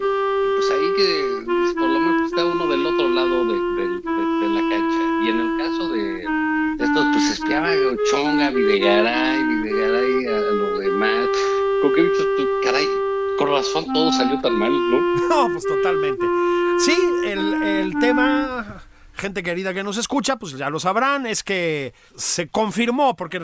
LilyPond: \new Staff \with { instrumentName = "clarinet" } { \time 4/4 \tempo 4 = 104 g'2~ g'8 f'8 e'4 | f'2. e'4~ | e'2~ e'8. dis'4 d'16~ | d'8. dis'8 g'8 gis'8 d'8 g'8 f'8 dis'16~ |
dis'8. g'4 gis'4 g'4~ g'16~ | g'1 | c'4 f'2 g'4 | f'2 dis'4 d'4 | }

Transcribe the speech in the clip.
pues ahí que por lo menos está uno del otro lado de, la cancha. Y en el caso de, estos, pues espiaba Chonga, Videgaray, Videgaray a, a los demás. Con que pues, caray, con razón todo salió tan mal, ¿no? No, pues totalmente. Sí, el, el tema gente querida que nos escucha, pues ya lo sabrán, es que se confirmó, porque en